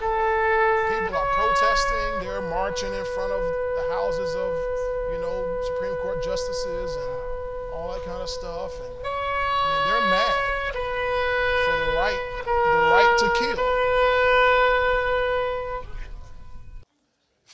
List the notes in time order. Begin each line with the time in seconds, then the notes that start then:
0.00 A4
1.11 C#5
2.24 B4
9.03 C#5
10.73 B4
12.45 A#4
13.56 B4